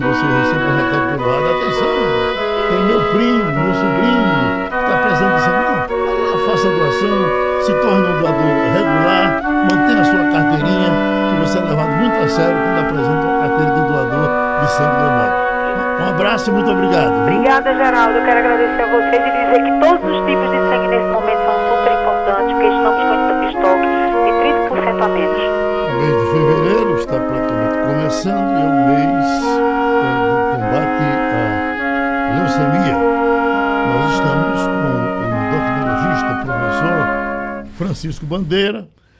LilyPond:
<<
  \new Staff \with { instrumentName = "flute" } { \time 4/4 \tempo 4 = 51 b'8 cis''8 dis''4 e''2 | dis''4 cis''4 d''4 e''4 | fis''4 e''2 fis''4 | d''4 cis''4 fis''2 |
f''4 dis''4 f''4 fis''4 | f''4 dis''4 cis''4 dis''4 | f''4 fis''2 f''4~ | f''4 dis''2 cis''4 | }
  \new Staff \with { instrumentName = "oboe" } { \time 4/4 fis'4 b'2 ais'4 | fis'4 cis''4. b'8 a'8 g'8 | fis'4 b'4 a'8 g'8 fis'4~ | fis'2. gis'4~ |
gis'4 ais'4 b'4 ais'4 | gis'8 cis''8 ais'2 gis'4~ | gis'4 ais'4 gis'2 | ais'2 gis'8 fis'8 f'4 | }
  \new Staff \with { instrumentName = "clarinet" } { \time 4/4 dis'8 e'8 fis'4 gis'4 cis'4 | b4 fis'2 e'4 | d'2 cis'2 | b2 cis'4 dis'4 |
cis'4 fis'4 gis'4 cis'8 dis'8 | f'4 fis'4 f'4 dis'4 | cis'2 dis'4 cis'4~ | cis'2 c'4 gis4 | }
  \new Staff \with { instrumentName = "bassoon" } { \time 4/4 b,4 b8 ais8 gis4 fis4 | b4 ais4 b4 cis'4 | d'4 g4 a4 ais4 | b2 ais4 c'4 |
cis'4 fis4 gis4 ais8 c'8 | cis'8 ais8 fis8 gis8 ais4 c'4 | cis'4 ais4 c'4 cis'8 c'8 | ais8 gis8 fis4 gis4 cis4 | }
>>